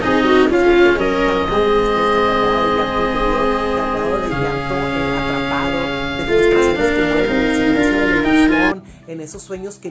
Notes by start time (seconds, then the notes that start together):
0.00 C4 D#4 G#4 D#5
0.24 F#4
0.49 C#4 F4 F5
0.97 F#3 A#4 D#5
1.49 G#3 C4 G#4
4.30 C#3 C#4 F5
6.27 A3 F4
6.54 C4
6.75 A#3 D4 A#4
7.26 C4 D#4
7.75 D4 F4
8.22 D#4 G5
8.48 F4 G#5